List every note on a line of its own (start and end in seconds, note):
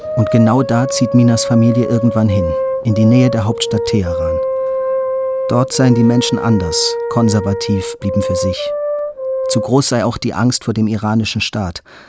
0.00 0.56 D#5
0.56 2.27 C#5
2.27 2.84 C5
2.86 3.43 C#5
3.46 4.03 A#4
4.03 5.71 C5
5.71 7.99 A#4
8.00 8.57 C5
8.57 9.14 D5
9.16 9.73 C5